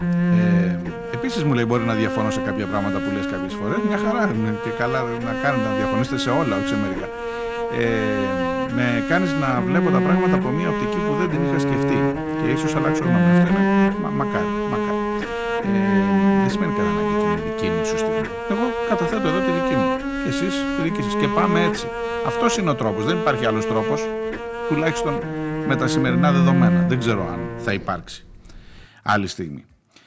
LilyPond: \new Staff \with { instrumentName = "cello" } { \time 4/4 \tempo 4 = 69 f4 ais4 c'4 cis'4 | gis4 ais4 c'4 cis'4 | ais4 c'4 cis'4 fis4 | gis4 cis4 dis4 f8 g8 |
gis4. ais8 g4 gis4 | a4 ais4 c'4 cis'4 | gis4 ais4 a2 | ais4 dis4 f4 ais,4 | }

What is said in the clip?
ε, επίσης μου λέει μπορεί να διαφωνώ σε κάποια πράγματα που λες κάποιες φορές. Μια χαρά και καλά να κάνετε να διαφωνήσετε σε όλα όχι σε μερικά ε, με κάνεις να βλέπω τα πράγματα από μια οπτική που δεν την είχα σκεφτεί και ίσως αλλάξω γνώμη. Αυτό είναι μα, μακάρι, μακάρι. Ε, δεν σημαίνει κατά ανάγκη ότι είναι η δική μου η σωστή γνώμη. Εγώ καταθέτω εδώ τη δική μου και εσείς τη δική σας. Και πάμε έτσι. Αυτός είναι ο τρόπος, δεν υπάρχει άλλος τρόπος τουλάχιστον με τα σημερινά δεδομένα. Δεν ξέρω αν θα υπάρξει άλλη στιγμή.